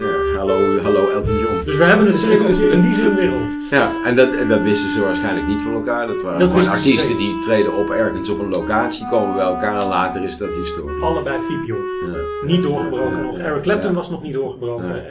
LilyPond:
\new Staff \with { instrumentName = "clarinet" } { \time 4/4 \tempo 4 = 144 g'4 a'4 g'4 a'4 | g'4 e'4 d'2~ | d'4 e'4 d'2~ | d'2~ d'8 fis'8 cis'8 dis'8~ |
dis'8 e'2.~ e'8~ | e'8 dis'4 b2~ b8~ | b4 gis'4 fis'4 e'4 | fis'4 gis'4 fis'8 e'8 dis'4 | }